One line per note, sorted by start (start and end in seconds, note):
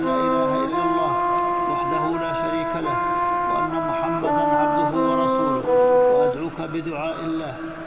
0.00 0.71 C4
0.71 2.12 F4
2.12 2.82 E4
2.84 3.70 F4
3.70 4.23 E4
4.24 4.92 D4
4.92 5.63 C4
5.64 6.35 B3